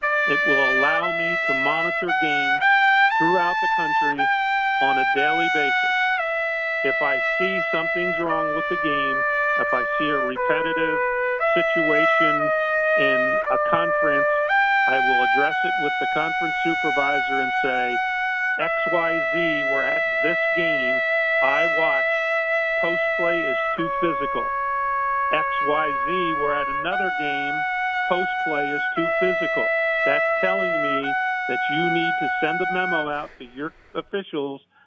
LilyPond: \new Staff \with { instrumentName = "trumpet" } { \time 4/4 \tempo 4 = 58 d''4 e''4 fis''8 g''8 a''4 | g''4 fis''4 e''2 | d''2 b'4 e''4 | dis''4 d''4 g''4 fis''4~ |
fis''2 e''2~ | e''2. cis''4~ | cis''2 fis''2 | e''2 fis''2 | }